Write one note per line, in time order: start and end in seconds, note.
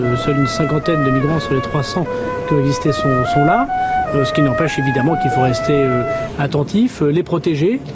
0.02 0.82 E5
0.82 1.20 D#5
1.20 2.01 C#5
2.04 2.84 B4
2.84 3.24 D#5
3.24 3.65 F5
3.66 4.05 F#5
4.05 4.65 D#5
4.65 5.06 G#5
5.07 5.47 F#5
5.47 6.29 E5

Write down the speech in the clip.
seule une cinquantaine de migrants sur les 300 qui ont existé sont, là. Euh, ce qui n'empêche évidemment qu'il faut rester euh, attentif, les protéger,